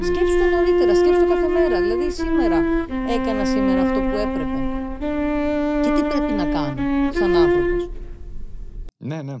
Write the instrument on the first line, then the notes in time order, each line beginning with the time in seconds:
viola
0.00 F4
2.18 E4
2.87 C4
4.99 D4
6.76 C#4
7.14 F4